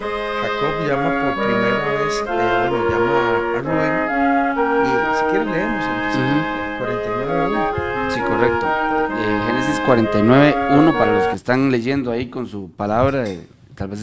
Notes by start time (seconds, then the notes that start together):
0.00 G#3 G#4 C5 D#5
0.90 C#4 C#5 F5
1.35 G3 A#4 D#5
1.81 G#3 G#4
2.24 A3 F4 C5 F5
2.69 A#3 A#4 C#5
3.63 C4 D#4 G#4 D#5
4.07 C#4 F5
4.55 A#3 A#4 G5
5.00 D#3 D#4
5.43 G#3 C5 G#5
6.80 G#4 D#5
7.26 C#4 C#5 F5
7.51 D#4 G5
7.71 F4 C5 G#5
7.94 C4
8.18 C#4 F4 A#4
8.39 A#3
8.62 D#4 G5
8.88 D#3
9.08 G#3 C5 G#5
10.01 G#4 D#5
10.43 C#4 C#5 F5
10.70 C4
10.91 A#3 A#4 F#5